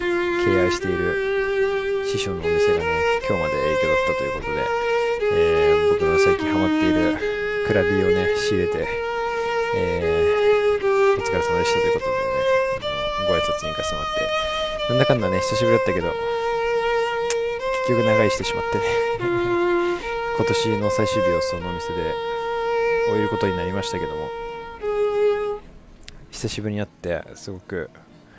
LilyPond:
\new Staff \with { instrumentName = "violin" } { \time 4/4 \tempo 4 = 75 f'4 g'2 gis'8 ais'8 | c''4. ais'4 gis'4 g'8 | dis'4 gis'2 ais'4~ | ais'8 gis'4 g'8 ais'4 c''4 |
d''4 dis''4. d''8 c''4 | ais'2 c''4 ais'4 | f'4 ais'4 c''4 ais'4~ | ais'2. gis'4 | }